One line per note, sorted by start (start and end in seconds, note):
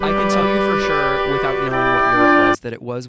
0.00 0.86 G3
0.00 2.14 G4
0.00 1.71 B4
0.00 1.69 D5
0.87 1.29 G4
1.29 1.70 F#4
1.69 2.13 E4
1.69 2.55 D5
1.69 2.55 G5
2.13 2.55 D4
2.13 2.55 F4